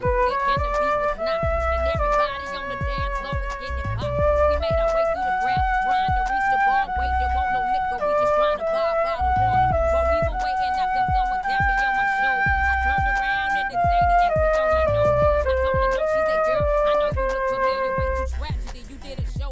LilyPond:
\new Staff \with { instrumentName = "flute" } { \time 4/4 \tempo 4 = 105 b'8 cis''8 d''4 e''4. d''8 | cis''2. d''4 | e''4 fis''2 g''4 | fis''2 d''4 e''4 |
fis''4 e''4 fis''2 | g''1 | f''4 dis''4 d''4 c''4 | dis''4 d''4 c''2 | }